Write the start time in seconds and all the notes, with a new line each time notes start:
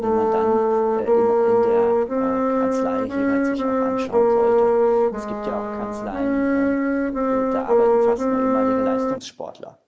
0.00 A3
1.05 A#3
2.08 C4
3.07 C#4
3.56 C4
4.11 A#3
5.11 G#3
6.11 C#4
7.13 C4
7.66 A#3
8.16 C4